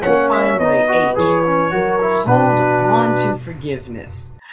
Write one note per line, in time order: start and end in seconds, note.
0.00 0.58 A#3
0.00 0.60 C#4
0.00 0.84 C#5
0.00 0.30 F#5
0.32 0.59 E5
0.58 1.14 B3
0.58 0.87 D#4
0.58 1.15 D#5
0.87 1.15 F#4
0.87 1.73 B4
1.15 1.72 E3
1.15 1.43 G#4
1.15 2.25 C#5
1.46 1.70 C#4
1.70 2.26 F#3
1.70 1.98 F#4
1.70 2.27 A#4
2.01 2.27 E4
2.25 3.38 B2
2.25 3.39 D4
2.25 3.40 F#4
2.25 3.38 B4